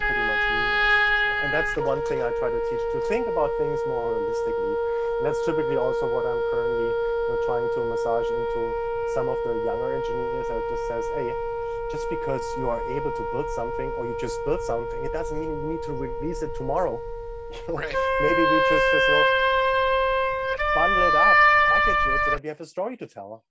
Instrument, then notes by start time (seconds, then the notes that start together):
oboe
0.00 G#4
1.78 A#4
17.92 C5
20.58 D5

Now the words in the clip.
pretty much meaningless. And that's the one thing i try to teach to think about things more holistically. And that's typically also what i'm currently you know trying to massage into some of the younger engineers that just says hey just because you are able to build something or you just build something it doesn't mean you need to release it tomorrow. Right. Maybe we just just you know bundle it up, package it so that we have a story to tell.